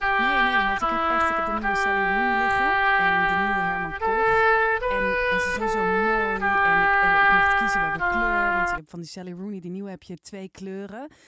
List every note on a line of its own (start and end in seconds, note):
0.00 0.80 G4
0.80 1.60 E4
1.62 4.00 G4
4.00 4.80 A4
4.81 5.60 B4
5.60 6.40 A4
6.40 7.98 G4
7.98 8.78 F4